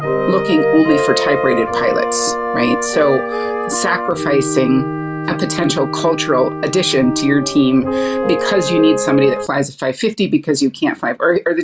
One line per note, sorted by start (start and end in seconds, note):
0.00 0.85 G3
0.00 0.44 C4
0.00 0.83 A#4
0.00 1.64 D#5
0.44 0.83 A#3
0.83 1.67 A3
0.83 2.89 F4
0.83 1.69 C5
1.66 4.11 A#3
1.66 7.84 A#4
1.66 4.12 D5
2.92 3.30 G4
3.30 3.71 G#4
3.71 4.12 F4
4.11 6.99 D#3
4.11 7.83 G4
4.11 9.47 D#5
7.01 7.38 D#4
7.38 7.79 C#4
7.82 8.22 C4
7.82 9.47 G#4
7.82 9.47 C5
8.22 8.62 A#3
8.62 9.44 G#3